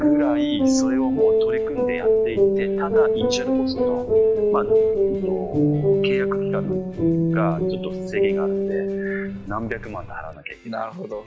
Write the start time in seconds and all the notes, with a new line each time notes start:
0.00 D4
0.58 C4
1.16 A3
1.75 B3
2.02 A3
2.35 G3
2.90 A3
3.20 B3
3.45 C4
3.77 B3
4.08 A3
4.35 G#3
4.68 A3
4.95 G3
5.20 F#3
5.53 D3
5.82 G3
6.67 F#3
6.98 E3
7.58 F#3
8.14 G3